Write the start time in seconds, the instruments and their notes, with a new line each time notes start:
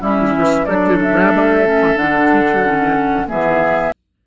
0.00 bassoon G3, clarinet C#4, oboe E4, flute E5
0.37 bassoon E3
0.64 bassoon F#3, clarinet D4, oboe A4, flute D5
1.01 flute E5
1.32 bassoon A3
1.64 clarinet C#4
1.95 bassoon D3, clarinet D4, flute F#5
2.62 clarinet C#4
3.27 bassoon E3, clarinet B3, oboe G#4, flute E5